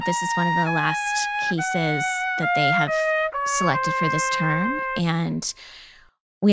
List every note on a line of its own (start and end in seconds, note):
0.00 0.65 A#5
0.65 1.54 G#5
1.57 2.42 F#5
2.42 2.86 F5
2.87 3.31 D#5
3.32 3.73 C#5
3.73 5.06 C5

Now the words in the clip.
this is one of the last cases that they have selected for this term. And we